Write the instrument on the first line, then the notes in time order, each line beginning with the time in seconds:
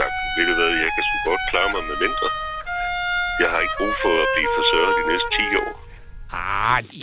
oboe
0.00 F#5
0.86 G#5
1.29 F#5
1.52 F5
1.74 D#5
2.65 F5
3.56 D#5
3.75 C#5
3.98 C5
4.42 A#4
5.31 G#4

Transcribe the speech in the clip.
sagt, ved du hvad, jeg kan sgu godt klare mig med mindre. Jeg har ikke brug for at blive forsørget de næste 10 år. Ah,